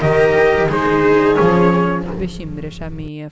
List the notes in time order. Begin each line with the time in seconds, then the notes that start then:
0.00 D#3 G4 A#4 D#5
0.68 G#3 D#4 G#4 C5
1.35 F3 C#4 C#5